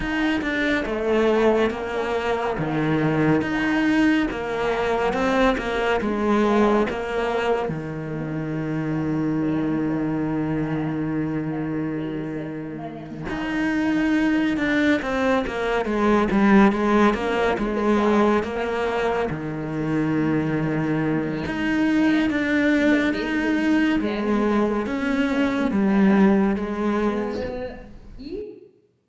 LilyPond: \new Staff \with { instrumentName = "cello" } { \time 4/4 \tempo 4 = 70 dis'8 d'8 a4 ais4 dis4 | dis'4 ais4 c'8 ais8 gis4 | ais4 dis2.~ | dis2.~ dis8 dis'8~ |
dis'4 d'8 c'8 ais8 gis8 g8 gis8 | ais8 gis4 ais4 dis4.~ | dis4 dis'4 d'4 dis'4 | gis4 cis'4 g4 gis4 | }